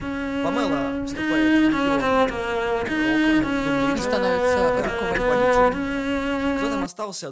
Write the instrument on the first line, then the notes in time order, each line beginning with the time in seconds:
cello
0.01 C#4
1.16 D#4
1.71 C#4
2.00 C4
2.29 A#3
2.88 D#4
3.43 C#4
3.97 B3
4.87 A#3
5.17 B3
5.72 C#4